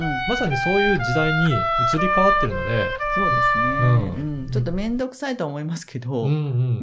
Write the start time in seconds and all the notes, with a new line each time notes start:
0.00 F#5
0.50 G5
0.99 F5
1.49 E5
1.97 D5
2.50 C5
2.99 D5